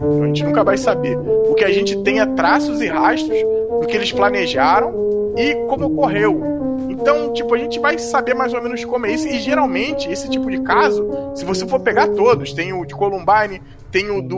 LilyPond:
\new Staff \with { instrumentName = "tuba" } { \time 4/4 \tempo 4 = 146 d4 d'8 c'8 b4 a4 | g4 c'4 d'4 dis'4 | a4 ais4 b4 c'8 ais8 | gis4 ais4 dis4 dis'8 d'8 |
c'4 ais2.~ | ais2 dis'8 cis'8 c'4 | cis'4 c'4 gis4 cis'4 | fis4 gis4 cis2 | }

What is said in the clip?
A gente nunca vai saber. O que a gente tem é traços e rastros do que eles planejaram e como ocorreu. Então, tipo, a gente vai saber mais ou menos como é isso. E geralmente, esse tipo de caso, se você for pegar todos, tem o de Columbine, tem o do.